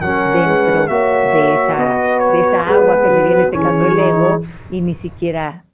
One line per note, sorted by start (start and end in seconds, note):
0.00 0.44 F#3
0.00 0.89 C#4
0.00 0.44 A#4
0.00 0.87 F#5
0.44 0.88 G#3
0.44 0.90 B4
0.87 1.76 A#3
0.87 2.64 F#4
0.87 1.77 C#5
0.87 1.75 E5
1.76 2.65 B3
1.76 2.65 B4
1.76 2.19 D#5
2.19 2.63 C#5
2.64 3.07 G#3
2.64 3.52 B3
2.64 3.09 G#4
2.64 3.53 B4
3.07 3.51 F#3
3.07 3.54 F#4
3.52 4.42 E3
3.52 3.96 C#4
3.52 4.45 G#4
3.52 4.41 C#5
3.97 4.41 D#4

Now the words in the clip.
dentro de esa, de esa agua que sería en este caso el ego y ni siquiera